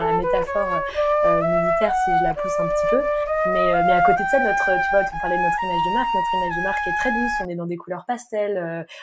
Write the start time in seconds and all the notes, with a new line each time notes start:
0.00 A4
0.22 B4
0.45 C#5
0.94 D5
1.40 E5
1.86 F#5
2.35 D5
3.26 D#5
3.73 F5
4.16 G5
5.11 G#5
5.57 A#5
6.49 G#5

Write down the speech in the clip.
la métaphore euh, militaire si je la pousse un petit peu. Mais mais à côté de ça, notre, tu vois, tu me parlais de notre image de marque, notre image de marque est très douce. On est dans des couleurs pastel,